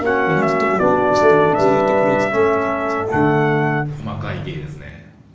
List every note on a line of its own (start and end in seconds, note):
0.00 0.77 A#3
0.00 0.80 C#4
0.00 1.55 F#4
0.00 0.42 F#5
0.42 0.79 E5
0.79 1.17 B3
0.79 2.30 D4
0.79 1.54 D5
1.21 1.58 A3
1.54 2.33 G3
1.54 2.32 B4
1.54 3.08 E5
2.30 3.10 A3
2.30 3.07 C#4
2.30 3.88 A4
3.08 3.90 D3
3.08 3.85 A3
3.08 3.87 F#5